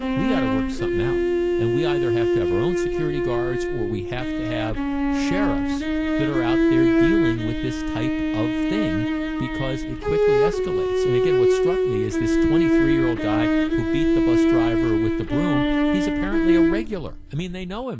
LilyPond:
\new Staff \with { instrumentName = "viola" } { \time 4/4 \tempo 4 = 114 c'4. f'2~ f'8~ | f'1 | dis'4 cis'2 dis'4 | e'2 dis'2~ |
dis'2. gis'4 | fis'2. e'4~ | e'4 dis'4 e'2~ | e'4 d'2 e'4 | }